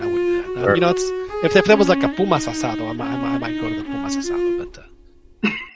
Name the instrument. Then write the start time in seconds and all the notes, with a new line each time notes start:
viola
0.00 F4
0.43 F#4
1.29 G#4
1.69 C#4
2.12 D#4
2.99 C#4
3.40 D#4
3.85 C#4
4.24 F4